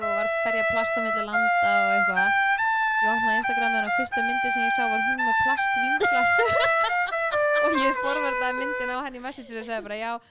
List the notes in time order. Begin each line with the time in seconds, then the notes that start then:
0.00 E5
1.32 F5
2.15 G5
2.58 A5
3.42 G5
3.86 F5
4.11 G5
5.17 A5
5.57 G5
6.02 F5
6.44 E5
6.88 F5
7.11 E5
7.31 D5
7.74 C5
7.94 B4